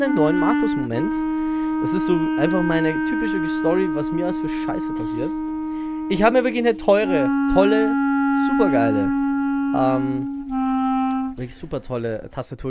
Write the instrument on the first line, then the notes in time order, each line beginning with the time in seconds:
clarinet
0.00 D4
0.91 D#4
7.00 C#4
10.46 C4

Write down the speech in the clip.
einen neuen Markus-Moment. Das ist so einfach meine typische Story, was mir alles für Scheiße passiert. Ich habe mir wirklich eine teure, tolle, supergeile, ähm, wirklich super tolle Tastatur